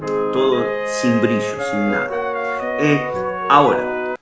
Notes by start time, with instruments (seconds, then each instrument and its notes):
0.00 tuba G#3, trombone C4, horn D#4, trumpet G#4
0.51 trombone G#4, horn C5, trumpet D#5
1.56 tuba C#4, horn C#5, trumpet F5
1.87 tuba B3
2.08 tuba A#3, trombone F#4, trumpet F#5
2.34 trumpet F5
2.59 tuba B3, trumpet D#5
2.87 horn B4
3.13 tuba F#3, trumpet C#5
3.41 horn A#4
3.65 tuba B3, trombone D#4, horn F#4, trumpet B4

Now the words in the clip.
todo sin brillo, sin nada. Eh, ahora,